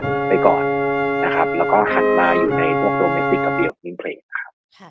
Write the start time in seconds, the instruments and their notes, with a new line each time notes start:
0.00 tuba C#3, trombone C#4, horn G#4, trumpet F5
1.85 tuba G#3, trombone C4, trumpet D#5
2.48 tuba C#3, trombone C#4, trumpet F5